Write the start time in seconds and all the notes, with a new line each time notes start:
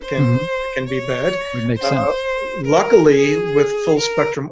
0.02 C5
0.86 C#5
1.76 C5
2.64 A#4
3.11 G#4
3.96 A#4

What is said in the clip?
can mm-hmm. can be bad. Would make sense. luckily, with full spectrum